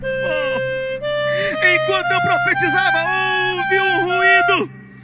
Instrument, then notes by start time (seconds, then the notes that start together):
clarinet
0.02 C5
1.01 D5
1.52 D#5
2.02 F5
2.53 G5
3.03 G#5
3.56 G5
4.07 F5